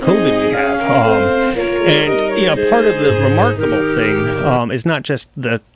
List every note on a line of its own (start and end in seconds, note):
0.00 0.51 C4
0.00 0.52 D#4
0.00 0.79 G#4
0.00 0.52 D#5
0.51 1.01 C#4
0.51 1.03 C#4
0.51 1.54 F5
0.79 1.04 A#4
1.02 1.53 A3
1.02 1.54 C4
1.02 1.56 C5
1.53 1.78 A#3
1.53 2.04 F4
1.53 2.55 A#4
1.53 2.05 C#5
1.78 2.03 G#3
2.04 2.56 G3
2.04 4.57 D#4
2.04 2.29 D#5
2.29 2.55 C#5
2.55 3.06 G#3
2.55 3.56 G#4
2.55 3.57 C5
3.08 3.55 G#2
3.55 4.57 D#3
3.55 4.57 G4
3.55 4.57 A#4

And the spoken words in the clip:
COVID we have. Um, and, you know, part of the remarkable thing um, is not just the